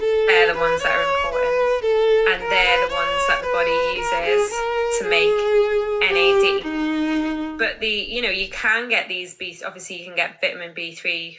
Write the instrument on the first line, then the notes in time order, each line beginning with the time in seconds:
violin
0.00 A4
0.54 B4
0.79 C#5
1.31 B4
1.81 A4
2.40 A#4
2.64 B4
2.89 C#5
3.42 B4
3.96 A#4
4.25 G#4
4.50 A#4
5.02 G#4
6.08 G4
6.62 D#4